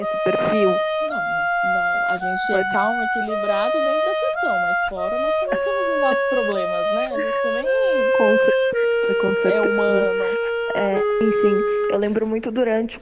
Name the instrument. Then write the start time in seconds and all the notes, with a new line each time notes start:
clarinet
0.00 D#5
1.10 F5
2.19 F#5
3.27 D#5
4.34 F5
4.95 D#5
5.46 C#5
6.53 D#5
7.10 C#5
7.63 C5
8.73 A#4
10.91 G#4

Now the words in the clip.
esse perfil? Não, né? Não, a gente é Pode- calmo, equilibrado dentro da sessão, mas fora nós também temos os nossos problemas, né? A gente também Com certeza, é humano. Sim, sim. Eu lembro muito durante o